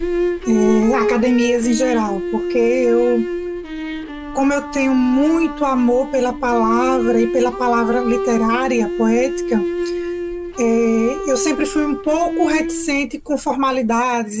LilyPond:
\new Staff \with { instrumentName = "viola" } { \time 4/4 \tempo 4 = 148 f'4 fis'4 gis'4 ais'4 | dis'4 f'2.~ | f'4 dis'4 d'2~ | d'1 |
f'2~ f'8 g'4.~ | g'4 f'2.~ | f'2 g'2~ | g'4.~ g'16 f'16 e'2 | }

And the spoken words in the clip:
É, academias em geral, porque eu como eu tenho muito amor pela palavra e pela palavra literária, poética, é, eu sempre fui um pouco reticente com formalidades